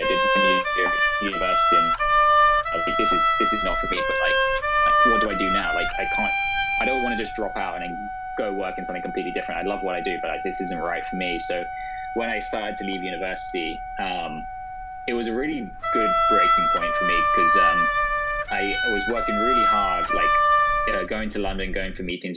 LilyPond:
\new Staff \with { instrumentName = "oboe" } { \time 4/4 \tempo 4 = 91 c''4 d''4 e''4 d''4 | e''2 c''4 d''4 | e''8 f''8 g''2 fis''4~ | fis''1~ |
fis''1~ | fis''1 | e''4. d''2~ d''8 | fis''4 e''4. d''4. | }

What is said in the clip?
I did one year at university, and I like, this is this is not for me. But like, like what do I do now? Like I can't. I don't want to just drop out and then go work in something completely different. I love what I do, but like, this isn't right for me. So when I started to leave university, um, it was a really good breaking point for me because um, I, I was working really hard, like uh, going to London, going for meetings